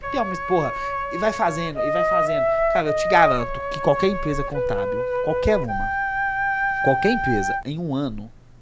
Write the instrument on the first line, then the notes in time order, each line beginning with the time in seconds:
flute
0.02 C#5
1.74 D#5
2.26 E5
2.84 D#5
3.38 C#5
4.53 B4
5.67 G5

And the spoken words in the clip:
E, ó, mas, porra, e vai fazendo, e vai fazendo. Cara, eu te garanto que qualquer empresa contábil, qualquer uma, qualquer empresa, em um ano,